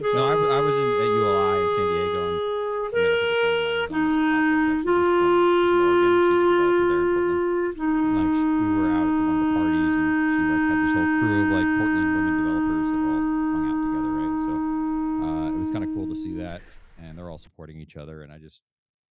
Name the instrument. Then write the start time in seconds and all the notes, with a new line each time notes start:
clarinet
0.00 G#4
2.92 A#4
3.89 D#4
4.83 F4
7.75 D#4